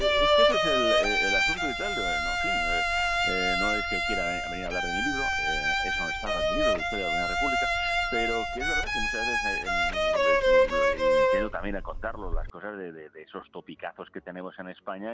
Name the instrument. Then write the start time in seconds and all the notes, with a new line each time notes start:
violin
0.00 D5
0.52 D#5
1.03 G5
1.56 F5
4.70 G5
6.26 D#5
6.78 F5
8.59 F#5
8.86 G#5
9.65 F5
9.93 D#5
10.15 C#5
10.41 C5
10.69 C#5
10.98 C5